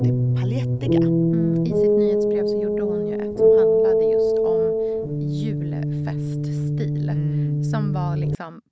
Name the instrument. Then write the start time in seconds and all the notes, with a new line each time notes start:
tuba
0.00 B2
0.87 E3
1.69 G#3
3.37 A3
5.03 D3